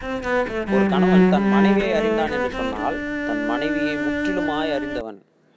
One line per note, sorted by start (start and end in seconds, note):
0.01 0.23 C4
0.23 0.45 B3
0.48 0.67 A3
0.67 0.89 G3
0.89 1.34 F#3
1.34 1.80 G3
1.82 2.27 A3
2.29 2.51 B3
2.52 2.75 C4
2.76 5.01 D4